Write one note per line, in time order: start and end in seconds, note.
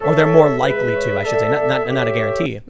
0.00 0.62 A3
0.00 0.60 A4
0.00 0.57 C#5
0.00 2.46 E5
0.57 0.88 B4
0.63 1.24 G#3
0.63 1.24 B4
0.93 1.24 C#5
1.24 2.46 A3
1.24 1.86 A4
1.24 1.86 D5
1.87 2.46 G4
1.87 2.46 C#5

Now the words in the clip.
Or they're more likely to i should say not not not a guarantee.